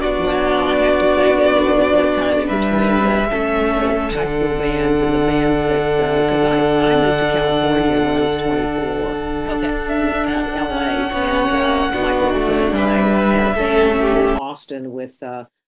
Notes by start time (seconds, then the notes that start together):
0.00 B3 D4 F#4 D5
2.46 G3 B4 E5
3.29 A3 C#4 A4
4.11 D3 D4 F#5
9.47 D4
9.87 E5
10.27 F#5
10.70 C#4
11.09 B3 C#4 C#5
11.49 A#3
11.92 B3 D4 F#4
12.33 A3
12.71 G3 B4 E5
13.55 A3 C#4 A4
14.00 G4